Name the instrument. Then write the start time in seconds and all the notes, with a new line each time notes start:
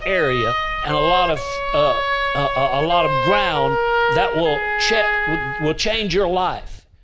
oboe
0.00 D#5
0.88 C5
1.35 C#5
2.89 C5
3.53 A#4
4.44 G#4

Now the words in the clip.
area and a lot of uh, uh, a lot of ground that will ch- will change your life.